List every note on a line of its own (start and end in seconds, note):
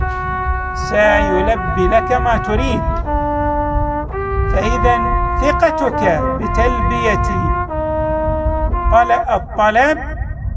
0.00 1.00 F#4
1.02 1.53 D4
1.54 2.56 F#4
2.56 3.04 E4
3.04 4.07 D4
4.12 4.61 G4
4.61 5.63 F4
5.64 5.90 D#4
5.91 6.14 D4
6.14 6.40 C4
6.41 7.68 F4
7.68 8.71 D#4
8.72 9.23 F4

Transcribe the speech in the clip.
سيلبي لك ما تريد. فإذا ثقتك بتلبية الطلب